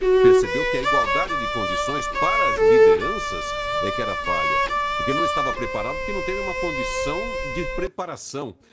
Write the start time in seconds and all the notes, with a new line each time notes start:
0.01 F#4
0.43 B4
0.83 D5
1.05 C#5
1.28 D5
2.14 C#5
2.56 A4
3.00 D5
4.24 C#5
4.69 D5
5.55 C5